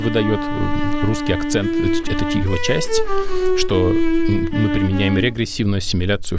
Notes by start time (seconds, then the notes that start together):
0.00 D4
1.62 E4
2.05 D4
2.46 B4
2.87 A4
3.07 G4
3.28 F#4
3.70 E4
4.51 D4
4.90 C#4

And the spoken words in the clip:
выдает э, русский акцент, это его часть, что мы применяем регрессивную ассимиляцию